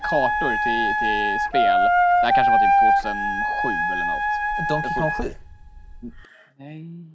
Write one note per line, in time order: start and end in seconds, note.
0.00 1.48 G#5
1.52 2.26 F5
2.28 3.02 G5
3.03 5.25 G#5